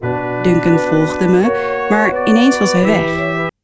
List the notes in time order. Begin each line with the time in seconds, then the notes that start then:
0.01 B2 D4 F#4 B4
0.71 B3
1.41 A#3 F#4 C#5
2.09 B3 D5
2.48 B4
2.82 E3 G4 E5
3.16 C#5
3.35 B4